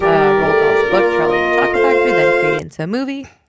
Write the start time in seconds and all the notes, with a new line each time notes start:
0.00 G3 G4 A#4 D5
0.43 A3
0.86 A#3 F4
1.30 D#5
1.73 A3 C5 F5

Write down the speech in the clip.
uh, Roald Dahl's book, Charlie and the Chocolate Factory, then created into a movie.